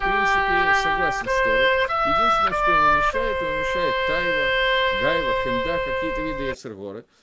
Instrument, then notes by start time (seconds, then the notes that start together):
oboe
0.00 G4
1.26 C5
1.88 E5
2.51 D5
3.12 C5